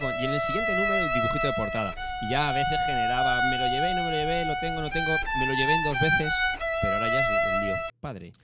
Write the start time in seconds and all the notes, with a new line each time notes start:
0.00 E5
1.96 F#5
4.91 G5
5.25 A5
5.93 G5
6.23 F#5
6.59 E5